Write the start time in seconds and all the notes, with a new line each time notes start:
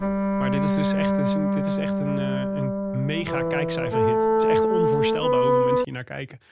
0.00 G3
3.25 E3
3.90 A3
5.19 B3